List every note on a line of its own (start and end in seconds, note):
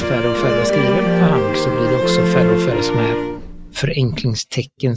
0.00 2.02 A#3
0.00 0.35 A#3
0.00 0.67 F4
0.00 1.35 D5
0.36 0.69 G#3
0.67 1.03 G3
0.67 2.01 G4
1.03 1.35 F3
1.35 2.00 D#3
1.35 2.69 C5
2.00 2.68 F3
2.00 2.69 A3
2.00 3.36 F4
2.69 3.37 A#2
2.69 3.38 D4
2.69 3.37 A#4